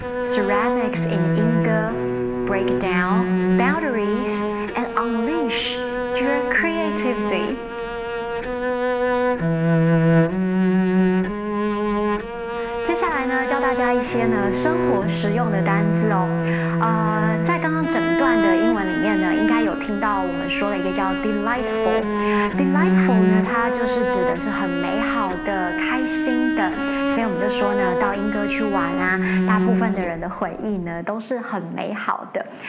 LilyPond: \new Staff \with { instrumentName = "cello" } { \time 4/4 \tempo 4 = 64 b4 e4 b,4 fis4 | gis4 ais4 b4 gis4 | ais4 b4 e4 fis4 | gis4 ais4 b4 b,4 |
e2. e'4 | dis'4 cis'2 a8 gis8 | fis4 b4 cis'4 dis'4~ | dis'8 cis'8 b4 cis'4 fis4 | }